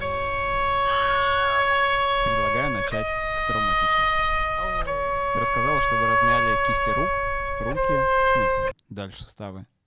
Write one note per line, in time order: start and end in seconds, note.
0.00 2.90 C#5
2.91 4.84 D#5
4.85 7.75 C#5
7.75 8.71 C5